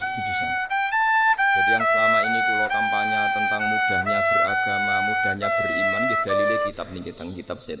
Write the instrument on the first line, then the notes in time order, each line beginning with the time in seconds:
trumpet
0.00 F#5
0.69 G5
0.91 A5
1.37 G5
1.79 E5
2.23 F#5
2.69 G5
3.59 F#5
4.05 E5
4.47 F#5
5.41 E5
6.28 D5